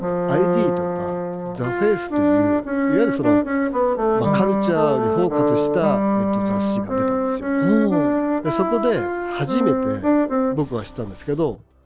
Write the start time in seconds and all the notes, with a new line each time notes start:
0.00 F3
1.62 F4
2.10 D4
2.65 C#4
3.22 D4
3.44 C#4
3.72 B3
3.96 A3
4.22 G3
4.73 A3
5.29 D3
5.80 G3
6.88 C4
7.39 C#4
7.89 D4
8.44 E4
8.94 F4
9.46 C4
10.02 D4
10.28 C4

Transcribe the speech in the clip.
ID とか ザ・フェイスといういわゆるその、まあ、はい。カルチャーにフォーカスした、えっと、雑誌が出たんですよ。でそこで初めて僕は知ったんですけど